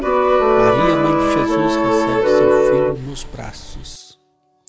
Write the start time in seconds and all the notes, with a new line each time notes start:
0.00 B3 F#4 B4 D5
0.39 A3
0.75 G#3 E4
1.45 A3 A4 C#5
2.21 D3 F#4 B4